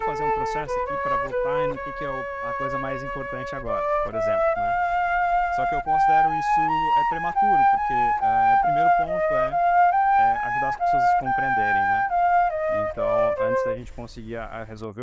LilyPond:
\new Staff \with { instrumentName = "flute" } { \time 4/4 \tempo 4 = 139 a'4. b'8 cis''4 b'4 | cis''1~ | cis''8 d''4 e''4 f''4.~ | f''4. g''4 gis''4 ais''8~ |
ais''8 gis''8 g''4 gis''4 g''4 | f''4 dis''4 f''4 g''4 | gis''4 f''4 g''2 | f''4 dis''4 d''4 c''4 | }